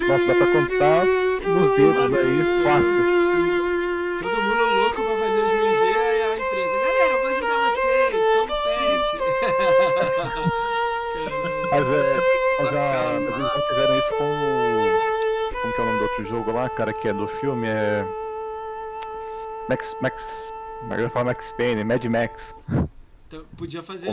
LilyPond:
\new Staff \with { instrumentName = "violin" } { \time 4/4 \tempo 4 = 85 f'4 fis'4 g'4 f'4~ | f'2 ais'4 a'4~ | a'4 c''4. ais'8 c''8 a'8 | d''4 c''4. ais'4. |
c''2. d''4 | a'2 b'4 a'4~ | a'1~ | a'1 | }